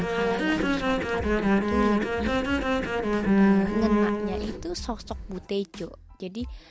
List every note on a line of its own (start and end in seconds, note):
0.00 0.39 A#3
0.39 0.59 D#4
0.61 0.80 C#4
0.80 1.00 C4
1.02 1.22 A#3
1.23 1.43 G#3
1.43 1.61 G3
1.61 2.02 G#3
2.03 2.23 A#3
2.26 2.45 C4
2.45 2.62 C#4
2.62 2.82 C4
2.85 3.03 A#3
3.03 3.23 G#3
3.25 3.66 G3
3.66 4.47 G#3